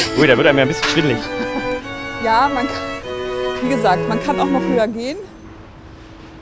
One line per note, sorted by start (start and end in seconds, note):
0.00 0.65 C#4
0.00 0.60 E4
0.00 1.23 A4
0.00 0.63 E5
0.63 1.80 D4
0.63 1.22 D4
0.63 1.21 F#5
1.21 1.81 B3
1.21 1.83 B4
1.21 1.81 G5
1.80 3.01 A#3
1.80 3.00 C#4
1.80 3.02 C#5
1.80 2.41 F#5
2.41 3.01 E5
3.02 3.62 B3
3.02 3.61 F#4
3.02 4.22 B4
3.02 3.62 D#5
3.61 4.22 E3
3.61 4.21 G#4
3.61 4.83 C#5
4.22 4.83 F#3
4.22 4.49 F#4
4.22 4.83 A#4
4.49 4.79 E4